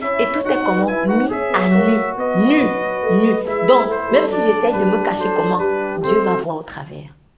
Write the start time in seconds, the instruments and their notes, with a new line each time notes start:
0.00 tuba C#4, trombone E4, horn C#5, trumpet E5
0.44 tuba D#4, trombone F#4, trumpet F#5
0.66 horn B4
0.87 trombone E4, tuba E4, trumpet G#5
1.07 tuba D#4, trombone F#4, trumpet F#5
1.29 tuba C#4, trombone G#4, horn C#5, trumpet E5
1.49 tuba B3
1.70 tuba A#3, trombone F#4
2.16 tuba B3, horn B4, trumpet D#5
2.61 tuba F#3
3.02 tuba A3
3.45 tuba G#3, trombone E4, trumpet E5
3.86 tuba A3, horn A4, trumpet C5
4.09 tuba G3
4.29 tuba F#3, trombone D4, trumpet D5
4.72 tuba G3, horn G4, trumpet B4
5.16 tuba F#3, horn A4, trumpet C5
5.58 tuba G3, horn G4, trumpet B4
6.02 tuba A3, trombone C4, trumpet C5
6.25 horn F#4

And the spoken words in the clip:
Et tout est comment? Mis à nu. Nu. Nu. Donc, même si j'essaie de me cacher comment, Dieu va voir au travers.